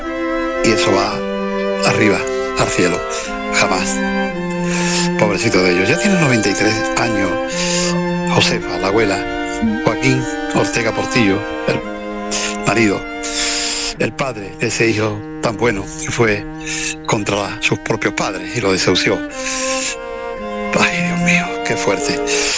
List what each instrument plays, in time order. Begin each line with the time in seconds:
0.00 cello C4, viola E4, violin E5
0.06 violin C5
0.55 viola F4
1.06 cello G3, viola G4, violin B4 D5
2.16 cello C4, violin C5 E5
2.69 cello A#3
3.23 cello G#3, viola C4, violin F5
3.76 cello G3, violin G5
4.29 cello F3, viola F4, violin A5
5.37 cello A#3, violin D5 G5
6.44 cello C4, viola E4, violin C5
7.51 cello F3, viola F4, violin A5
8.60 cello D4, violin A#4 F5
9.65 cello D#4, viola D#4, violin G5
10.21 cello D4
10.75 cello C4, violin C5
11.29 cello A#3
11.81 cello G#3, violin F5
12.87 cello A#3, viola D4, violin A#4
13.95 cello D#3, viola D#4, violin G5
17.18 cello D#4
18.77 cello D4
19.30 cello C4, violin C5
19.83 cello A#3
20.37 cello G#3, violin F5
20.91 cello F3
21.43 cello A#3, viola D4, violin A#4
22.00 violin G#4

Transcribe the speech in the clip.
Y eso va arriba, al cielo. Jamás. Pobrecito de ellos. Ya tienen 93 años. Josefa, la abuela. Joaquín Ortega Portillo, el marido. El padre de ese hijo tan bueno que fue contra sus propios padres y lo desahució. Ay, Dios mío, qué fuerte.